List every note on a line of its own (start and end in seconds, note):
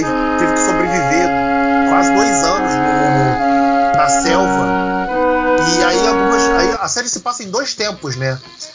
0.00 0.85 C4
0.00 0.85 D#4
0.00 4.23 G#4
0.00 0.84 D#5
0.84 2.54 C#4
0.84 2.52 C#4
0.84 2.53 F5
2.52 3.38 C4
2.52 3.37 D#4
2.52 3.39 F#5
3.38 4.22 C#4
3.38 5.08 C#4
3.38 4.20 F5
4.20 5.08 F#3
4.20 5.07 A#4
4.20 6.73 F#5
5.07 5.90 B3
5.07 5.93 D#4
5.07 5.92 B4
5.90 6.75 A#3
5.90 6.76 C#4
5.90 6.76 C#5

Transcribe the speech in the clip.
E teve que sobreviver quase dois anos no, no- no- na selva. E aí algumas. Aí a série se passa em dois tempos, né?